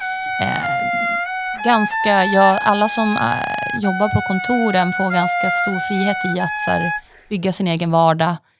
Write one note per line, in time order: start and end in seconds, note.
0.00 0.62 F#5
0.62 1.25 F5
1.25 1.57 F#5
1.58 1.90 G#5
1.90 2.52 A5
2.52 3.80 G#5
3.82 5.10 F#5
5.10 5.72 F5
5.72 6.35 F#5
6.38 7.02 G#5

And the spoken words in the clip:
eh, ganska, ja, alla som eh, jobbar på kontoren får ganska stor frihet i att så här, bygga sin egen vardag,